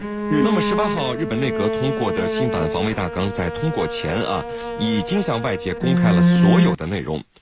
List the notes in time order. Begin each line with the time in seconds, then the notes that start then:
0.00 G#3
0.99 A3
2.93 A#3
5.81 F3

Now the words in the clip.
那么，十八号日本内阁通过的新版防卫大纲，在通过前啊，已经向外界公开了所有的内容，